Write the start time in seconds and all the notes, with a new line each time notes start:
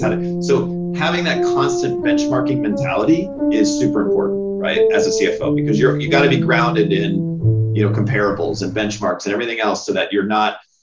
0.00 F3
1.33 F4
2.02 D4
2.70 C#4
3.37 D4
4.04 G3
4.73 A3
5.42 D3
6.05 E3
7.42 A2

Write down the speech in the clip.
How do, so having that constant benchmarking mentality is super important, right? As a CFO, because you're you got to be grounded in you know comparables and benchmarks and everything else so that you're not